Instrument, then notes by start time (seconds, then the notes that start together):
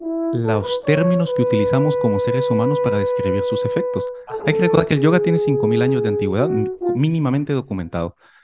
horn
0.00 E4
0.44 A4
0.60 B4
0.83 C#5
1.25 B4
4.29 A4
4.41 G#4
4.49 A4
4.92 G#4
6.36 F#4
6.80 F4